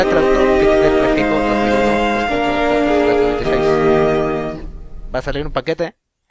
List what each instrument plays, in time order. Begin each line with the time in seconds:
0.00 cello C4, viola D#4, violin G4 D#5
0.62 cello A#3
1.14 cello G#3, violin C5 F5
2.27 cello A#3, viola D4, violin A#4
2.87 violin G#4
3.42 cello D#3, viola A#3, violin G4 D#5